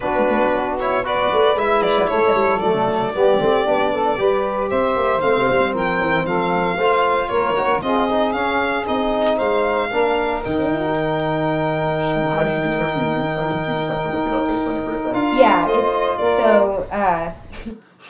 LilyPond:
<<
  \new Staff \with { instrumentName = "violin" } { \time 4/4 \tempo 4 = 115 b'4. cis''8 d''4 e''8 d''8 | cis''4 d''2.~ | d''4 e''4 f''4 g''4 | f''2 cis''4 dis''4 |
f''4 dis''4 f''2 | g''1~ | g''1~ | g''4 f''4 dis''4 d''4 | }
  \new Staff \with { instrumentName = "saxophone" } { \time 4/4 fis'2 b'2 | a'2 g'4. a'8 | b'4 c''2 ais'4 | a'4 c''4 ais'4 gis'4~ |
gis'2 c''4 ais'4~ | ais'1~ | ais'1~ | ais'2 c''4 ais'4 | }
  \new Staff \with { instrumentName = "trombone" } { \time 4/4 d'4. e'8 fis'4 e'4~ | e'4 a4 b8 c'8 d'4 | g'2 c'2~ | c'4 f'4. fis'8 f'8 dis'8 |
cis'4 dis'2 d'4 | dis'1~ | dis'1~ | dis'4 f'2. | }
  \new Staff \with { instrumentName = "tuba" } { \time 4/4 b2~ b8 a8 gis4 | a8 g8 fis4 g8 a8 b4 | g4 c'8 ais8 a8 g8 f8 e8 | f4 a4 ais4 c'4 |
cis'4 c'4 gis4 ais4 | dis1~ | dis2. dis'4~ | dis'4 d'4 a4 ais4 | }
>>